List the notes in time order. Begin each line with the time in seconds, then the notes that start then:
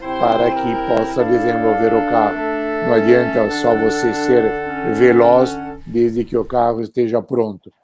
0.00 C3 E4 C5 G5
0.56 A#4
1.16 D4 A4 F5
1.74 D4
2.31 A3 E5
2.90 C#4
3.45 D3 D4 F#5
4.64 C#4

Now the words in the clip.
para que possa desenvolver o carro. Não adianta só você ser veloz desde que o carro esteja pronto.